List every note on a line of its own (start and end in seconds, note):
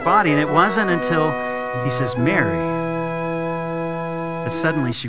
0.00 0.45 C#4
0.00 0.22 E4
0.00 0.25 G#4
0.00 0.21 E5
0.23 0.45 G#4
0.23 0.65 B4
0.23 0.45 D#5
0.45 0.88 F#3
0.45 2.17 F#4
0.45 0.76 E5
0.65 0.87 A#4
0.76 2.13 D#5
0.88 1.73 B3
0.88 4.92 B4
1.73 2.16 B2
2.13 4.50 E3
2.13 4.92 E4
2.13 4.92 G#5
4.50 4.92 E4